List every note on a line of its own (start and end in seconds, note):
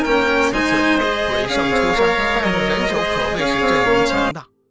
0.00 0.52 C#4
0.00 0.48 A#4
0.00 0.51 G5
0.06 0.52 A#3
0.52 1.47 G#3
0.52 0.99 D#4
0.52 1.47 C5
0.52 0.99 G#5
0.99 1.94 G#4
0.99 1.47 D#5
1.48 1.70 C#4
1.48 2.88 C#5
1.48 2.42 F5
1.70 1.93 C4
1.94 2.17 A#3
1.94 2.90 A#4
2.17 2.40 G#3
2.42 2.89 F#3
2.42 3.37 D#5
2.88 3.37 G#3
2.88 3.85 G#4
2.88 3.36 C5
3.37 3.60 C#4
3.37 4.08 C#5
3.37 4.31 F5
3.60 3.84 C4
3.84 4.08 A#3
3.84 4.31 C#4
4.08 4.31 G#3
4.08 4.31 C5